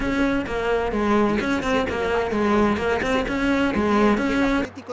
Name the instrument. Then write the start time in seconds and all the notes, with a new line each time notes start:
cello
0.00 C#4
0.46 A#3
0.92 G#3
1.40 C#4
1.62 C4
1.89 A#3
2.31 G#3
2.77 A#3
3.02 C4
3.27 C#4
3.74 G#3
4.17 C#4